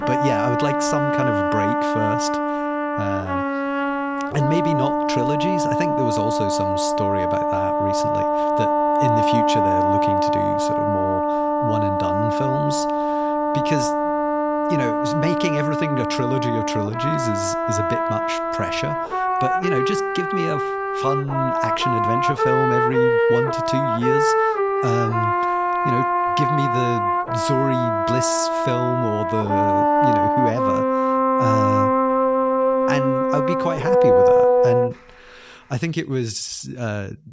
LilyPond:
\new Staff \with { instrumentName = "trombone" } { \time 4/4 \tempo 4 = 55 d'2. cis'4 | d'1~ | d'1~ | d'2.~ d'8 e'8~ |
e'4. fis'8 g'4. e'8 | f'8 a'8 ais'8 e'8 a'8 g'8 f'4~ | f'4 e'2 d'4 | c'2. b4 | }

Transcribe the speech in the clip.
But yeah, I would like some kind of break first. Uh, and maybe not trilogies. I think there was also some story about that recently that in the future they're looking to do sort of more one and done films because you know making everything a trilogy of trilogies is is a bit much pressure but you know just give me a fun action adventure film every 1 to 2 years. Um you know give me the Zorii Bliss film or the you know whoever. Uh and I'd be quite happy with that. And I think it was uh,